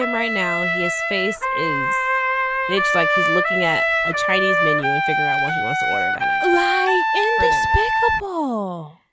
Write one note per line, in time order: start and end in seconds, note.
0.00 1.36 E5
1.41 2.76 C5
2.76 3.44 D5
3.44 4.12 E5
4.12 4.81 D5
4.82 5.48 G5
5.48 6.16 F#5
6.19 6.86 G5
6.86 8.20 A5